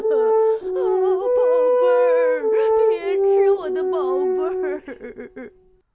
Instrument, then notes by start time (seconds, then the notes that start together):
horn
0.00 A4
0.61 F#4
1.21 B4
2.40 A4
3.01 G4
3.61 F#4